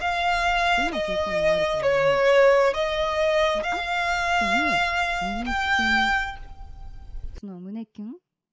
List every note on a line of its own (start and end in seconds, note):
0.00 0.91 F5
0.92 1.82 D#5
1.82 2.73 C#5
2.73 3.62 D#5
3.62 5.44 F5
5.45 6.36 G5